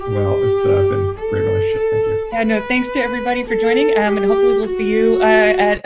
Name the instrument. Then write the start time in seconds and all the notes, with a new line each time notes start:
viola
0.00 G4
1.17 A4
2.31 B4
3.47 A4
4.05 G4
4.64 F#4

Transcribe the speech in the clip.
Well, it's uh, been a great relationship. Thank you. Yeah, no, thanks to everybody for joining, um, and hopefully we'll see you uh, at